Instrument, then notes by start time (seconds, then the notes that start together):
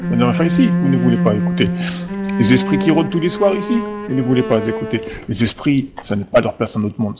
cello
0.00 F3
2.07 G3
3.10 G#3
4.10 A3